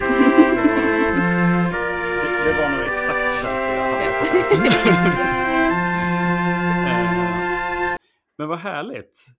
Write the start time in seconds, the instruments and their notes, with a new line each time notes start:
0.00 cello C4 E4, trumpet G4 C5
0.56 cello A3, trumpet A4
1.13 cello F3 F4
1.71 cello A#3, trumpet A#4 D5
2.86 cello B3 G4, trumpet D5
3.42 cello C4, trumpet C5 E5
4.01 cello A#3
4.57 cello A3 F4, trumpet F5
4.84 cello F3
5.14 cello C4, trumpet G5
5.44 cello E4
5.69 cello F3 F4, trumpet A5
7.41 cello F4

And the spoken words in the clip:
precis. Det var, det, det, var nog exakt därför jag hamnade på kanten. eh, men vad härligt.